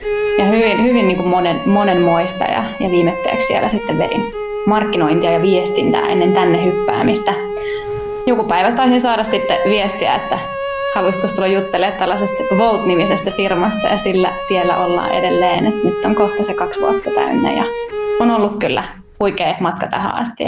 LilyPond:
\new Staff \with { instrumentName = "violin" } { \time 4/4 \tempo 4 = 104 gis'4 ais'8 c''8 cis''2~ | cis''4 c''4. ais'4 gis'8~ | gis'1~ | gis'1 |
c''4 cis''2.~ | cis''4 c''4 cis''4 dis''4~ | dis''8 cis''4. c''4 gis'4~ | gis'4 g'8 gis'8 ais'4 gis'4 | }